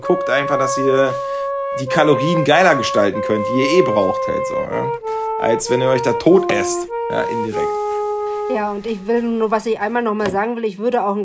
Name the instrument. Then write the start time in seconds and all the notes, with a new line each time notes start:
saxophone
0.00 C#5
1.85 C5
2.47 C#5
3.12 C5
4.68 A#4
5.00 A4
5.63 A#4
6.23 F4
6.87 A#4
7.49 G#4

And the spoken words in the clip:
guckt einfach, dass ihr die Kalorien geiler gestalten könnt, die ihr eh braucht halt so, ja? als wenn ihr euch da tot esst, ja, indirekt. Ja, und ich will nur, was ich einmal nochmal sagen will, ich würde auch einen